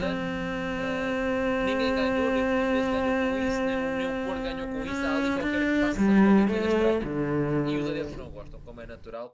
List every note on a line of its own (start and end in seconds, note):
0.00 4.86 C4
4.86 5.41 C#4
5.41 5.95 D4
5.97 6.47 G3
6.47 7.01 A3
7.03 8.11 D3